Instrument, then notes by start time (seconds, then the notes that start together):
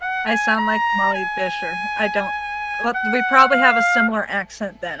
trumpet
0.00 F#5
0.26 G#5
0.56 A#5
1.13 G#5
2.93 F#5
3.51 F5